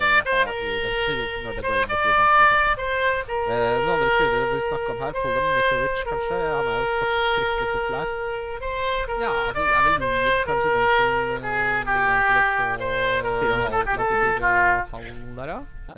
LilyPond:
\new Staff \with { instrumentName = "oboe" } { \time 4/4 \tempo 4 = 129 d''8 c''8 ais'2~ ais'8 c''8 | d''2 c''4 ais'4~ | ais'2. c''4~ | c''4 ais'2.~ |
ais'2~ ais'8 c''4 ais'8~ | ais'8 d''4 c''4 ais'4.~ | ais'8 gis'4 g'2 c''8~ | c''8 ais'4 a'16 g'16 a'4 f'4 | }